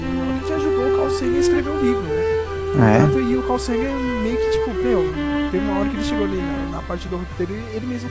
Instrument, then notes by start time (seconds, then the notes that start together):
viola
0.00 C4
0.41 G4
1.22 F4
1.63 G4
2.06 A4
2.46 G4
3.67 A4
3.89 B4
4.29 A4
4.71 F#4
5.14 D4
5.52 C#4
5.94 D4
6.37 C#4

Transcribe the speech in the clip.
minhoca, que ajudou o Carl Sagan a escrever o livro, né? Ah, é? E o Carl Sagan meio que, tipo, meu, teve uma hora que ele chegou ali na, na parte do roteiro e ele mesmo